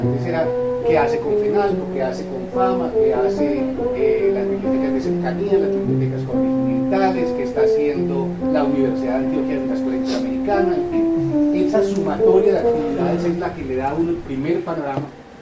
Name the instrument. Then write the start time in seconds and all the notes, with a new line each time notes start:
tuba
0.01 B2
0.41 B3
0.83 A#3
1.25 G#3
1.68 F#3
2.52 B3
2.92 A3
3.14 G3
3.36 D4
3.55 C4
3.79 B3
3.98 A3
4.19 G3
4.63 C4
5.03 F3
5.46 G3
5.86 C3
6.32 C4
7.14 B3
7.54 A3
7.95 F3
8.40 C4
10.52 F4
10.90 E4
11.31 D4
11.73 G3
12.18 A3
12.61 A#3
12.97 F3